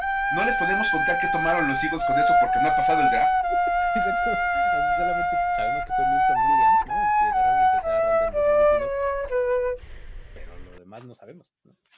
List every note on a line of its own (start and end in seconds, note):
0.00 1.95 G5
1.98 2.45 F5
2.45 3.42 F#5
3.42 5.86 F5
5.87 6.34 F#5
6.34 6.83 A5
6.88 7.32 G#5
7.32 7.80 F#5
7.82 8.31 E5
8.32 8.78 D5
8.78 9.27 C#5
9.29 9.78 B4